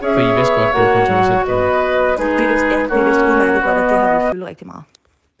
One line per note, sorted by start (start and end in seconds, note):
0.00 0.34 C#4
0.00 0.72 G#4
0.00 1.45 C#5
0.00 0.72 E5
0.34 0.70 B3
0.72 1.07 A#3
0.72 2.16 F#4
0.72 1.44 F#5
1.07 1.43 F#3
1.45 2.18 B3
1.45 2.18 B4
1.45 2.16 D#5
2.16 2.89 G#3
2.16 2.88 D#4
2.16 2.88 G#4
2.16 2.88 B4
2.88 3.60 A#3
2.88 3.62 C#4
2.88 4.32 F#4
2.88 3.62 C#5
3.60 4.32 B3
3.60 4.32 D#5